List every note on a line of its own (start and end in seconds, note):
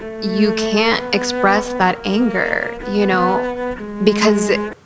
0.00 0.92 A3
0.92 1.85 B3
1.85 2.80 A#3
2.81 3.77 B3
3.77 4.72 G#3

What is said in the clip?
you can't express that anger, you know, because